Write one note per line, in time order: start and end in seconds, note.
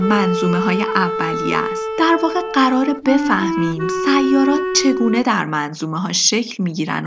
0.00 2.99 A4
3.02 3.36 D4
3.36 3.74 E4
3.76 5.23 F#4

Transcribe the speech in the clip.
منظومه های اولیه است در واقع قراره بفهمیم سیارات چگونه در منظومه ها شکل می‌گیرن